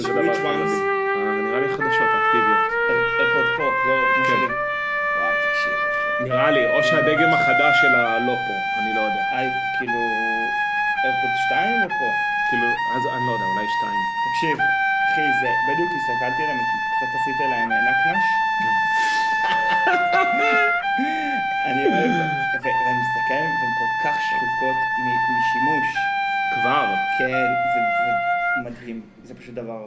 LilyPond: \new Staff \with { instrumentName = "trumpet" } { \time 4/4 \tempo 4 = 67 g'2 a'4 ais'4 | c''4 d''2 dis''4 | f''4 g''2 gis''4~ | gis''16 g''4 gis''4 ais''4.~ ais''16~ |
ais''16 g''4 a''2~ a''8 g''16~ | g''16 a''2 f''4 g''8.~ | g''4~ g''16 a''2~ a''8.~ | a''4 g''4. f''4. | }